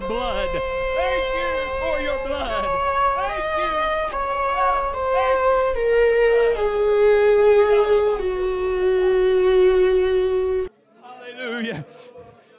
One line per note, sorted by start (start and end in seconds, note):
0.00 2.47 C5
2.49 3.28 C#5
3.28 4.11 D#5
4.12 4.93 C#5
4.93 5.75 C5
5.75 6.55 A#4
6.55 8.19 G#4
8.19 10.66 F#4